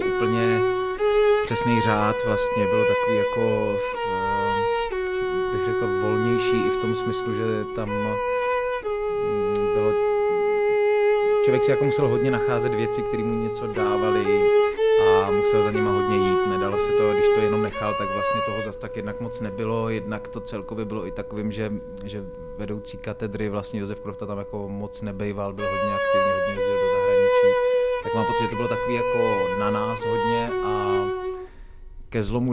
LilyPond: \new Staff \with { instrumentName = "violin" } { \time 4/4 \tempo 4 = 61 fis'4 gis'8 ais'8 b'2 | ais'4 fis'2. | b'4 gis'2.~ | gis'2 fis'8 gis'8 a'8 gis'8 |
fis'4 gis'4 cis''4 b'4~ | b'1~ | b'2 cis''4 b'4~ | b'8 ais'8 b'4. ais'8 fis'4 | }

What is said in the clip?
úplně přesný řád vlastně, bylo takový jako, v, bych řekl, volnější i v tom smyslu, že tam bylo člověk si jako musel hodně nacházet věci, které mu něco dávali a musel za něma hodně jít. Nedalo se to, když to jenom nechal, tak vlastně toho zas tak jednak moc nebylo, jednak to celkově bylo i takovým, že, že vedoucí katedry, vlastně Josef Krofta tam jako moc nebejval, byl hodně aktivní, hodně jezdil do zahraničí. Tak mám pocit, že to bylo takový jako na nás hodně a ke zlomu